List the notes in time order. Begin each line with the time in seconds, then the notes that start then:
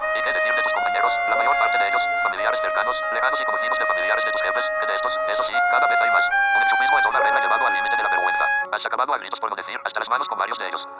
0.00 D#5
0.76 F5
2.36 D#5
5.52 F5
6.31 G5
7.11 G#5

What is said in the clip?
¿Y qué decir de tus compañeros? La mayor parte de ellos, familiares cercanos, lejanos y conocidos de familiares de tus jefes, que de estos, eso sí, cada vez hay más. Un enchufismo en toda regla llevado al límite de la vergüenza. Has acabado a gritos por no decir hasta las manos con varios de ellos.